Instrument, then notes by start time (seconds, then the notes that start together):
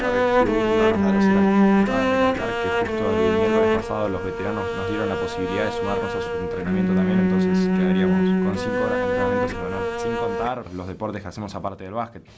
cello
0.00 B3
0.46 A3
0.94 G3
1.87 C4
2.38 A#3
2.86 A3
3.79 A#3
6.65 F#3
8.54 B3
9.51 A#3